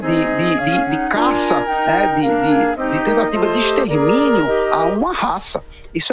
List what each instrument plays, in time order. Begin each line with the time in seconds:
0.00 bassoon C4, clarinet D#4, oboe G#4, flute D#5
0.56 bassoon C#4, clarinet C#4, flute F5
0.84 clarinet D#4, flute F#5
1.12 bassoon D4, clarinet F4, oboe A#4, flute G#5
1.66 clarinet D#4, bassoon D#4, flute G5
2.22 bassoon A#3, clarinet D4, flute F5
2.49 oboe G#4
2.75 bassoon C4, clarinet D#4, oboe G4, flute D#5
3.04 bassoon A#3
3.30 bassoon A3, clarinet F4, oboe C5
3.60 clarinet G4
3.86 bassoon A#3, clarinet G#4, oboe A#4, flute D5
4.42 bassoon D#3, clarinet G4, flute D#5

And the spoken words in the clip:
de, de, de, de, caça, né? de, de, de, tentativa de extermínio a uma raça. Isso